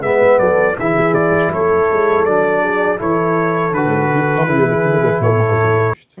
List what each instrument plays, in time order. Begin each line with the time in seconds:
0.00 tuba G#3, trombone B3, horn B4, trumpet E5
0.39 tuba F#3, horn A4, trumpet D5
0.78 tuba E3, trombone E4, horn G#4, trumpet E5
1.14 trumpet D5
1.52 tuba A3, horn A4, trumpet C#5
1.90 tuba G#3
2.24 tuba F#3, trombone D4, trumpet D5
2.62 horn G#4
2.98 tuba E3, trombone E4, horn A4, trumpet C#5
3.71 tuba D3, trombone F#4, trumpet B4
4.46 tuba E3, trombone E4, horn G#4
5.19 tuba A2, horn A4, trumpet C#5